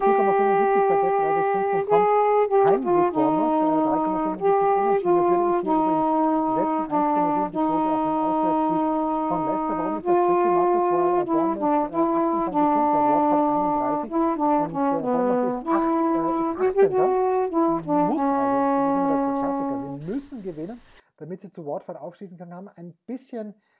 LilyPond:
\new Staff \with { instrumentName = "saxophone" } { \time 4/4 \tempo 4 = 96 g'2. gis'4 | g'8 f'8 dis'2 g'4 | f'4 dis'2 d'4 | dis'1 |
f'2 e'8 d'8 e'4 | d'2~ d'8 e'8 d'8 cis'8 | b4 e'4. fis'16 g'16 fis'4 | e'8 d'8 cis'2. | }